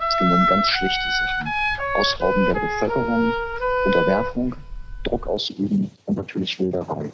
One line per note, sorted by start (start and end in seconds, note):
0.00 0.72 E5
0.72 1.44 F#5
1.45 1.78 G#5
1.78 2.14 C#5
2.19 2.53 B4
2.53 2.88 G#4
2.88 3.60 A#4
3.60 4.32 B4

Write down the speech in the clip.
Es ging um ganz schlichte Sachen. Ausrauben der Bevölkerung, Unterwerfung, Druck ausüben und natürlich Wilderei.